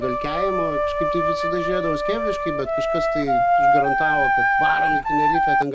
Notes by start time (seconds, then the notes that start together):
0.00 D5
2.64 E5
3.26 F5
3.83 G5
5.04 A5
5.34 G5